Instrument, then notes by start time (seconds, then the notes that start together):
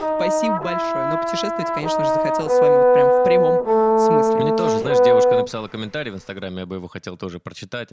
trombone
0.00 D#4
0.61 E4
1.84 D#4
2.45 B3
3.64 A3
4.85 B3